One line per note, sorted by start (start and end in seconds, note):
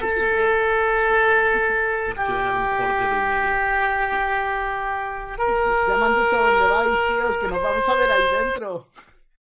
0.00 2.14 A4
2.16 5.38 G4
5.38 7.52 A#4
7.52 8.59 C5